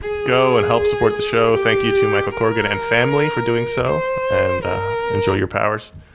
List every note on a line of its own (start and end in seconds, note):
0.02 1.52 G#4
1.52 2.29 G4
2.30 3.84 A#4
3.86 4.61 C5
4.61 5.38 A#4